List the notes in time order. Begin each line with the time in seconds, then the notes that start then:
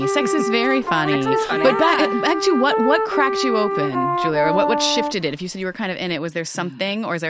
0.00 G4
0.86 F4
1.04 G4
1.25 A4
1.48 G4
2.67 A4
3.10 G4
3.92 F4
4.33 D4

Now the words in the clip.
Time. Sex is very funny. Is funny. But yeah. back, back to what what cracked you open, Julia? Or what what shifted it? If you said you were kind of in it, was there something, or is there